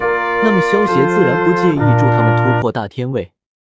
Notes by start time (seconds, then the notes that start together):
0.00 A#3 F4 A#4 D5
0.86 F3 A4 C5
1.75 A#2 D4 F4 A#4